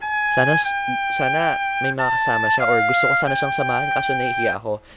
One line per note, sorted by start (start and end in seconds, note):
0.00 0.64 G#5
0.64 1.94 G5
1.97 2.59 A5
2.59 3.25 F5
3.26 4.55 G5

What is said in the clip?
Sana sana may mga kasama siya or gusto ko sana siyang samahan kaso nahihiya ako.